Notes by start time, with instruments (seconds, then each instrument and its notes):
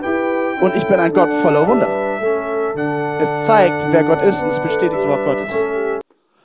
0.00 tuba E4, trombone G4, horn B4, trumpet G5
0.57 tuba C#4, trombone E4, horn A4
1.11 trombone D4, tuba D4, trumpet F#5
1.67 tuba G3, horn B4, trumpet E5
2.19 tuba A3, trombone C#4, horn A4
2.74 tuba D3, trombone D4, trumpet F#5
3.84 tuba D4
4.14 tuba C#4
4.38 tuba B3, horn B4
4.66 tuba A3
4.92 tuba G3, trumpet E5
5.49 tuba A3, trombone C#4, horn A4
5.74 horn G4